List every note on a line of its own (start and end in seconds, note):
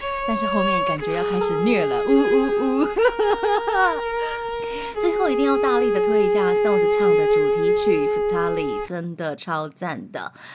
0.00 0.98 C#5
0.99 2.96 G#4
2.97 4.94 A#4
4.94 8.87 G#4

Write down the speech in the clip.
但是后面感觉要开始虐了，呜呜呜！最后一定要大力的推一下 Stones 唱的主题曲《f u t a l i 真的超赞的。